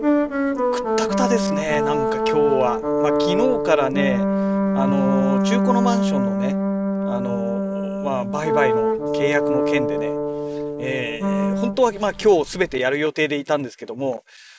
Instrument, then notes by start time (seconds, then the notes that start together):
bassoon
0.00 D4
0.29 C#4
0.55 B3
0.83 A3
1.08 G3
1.67 A3
2.81 D3
3.92 G3
8.42 A3
8.97 D3
11.19 G3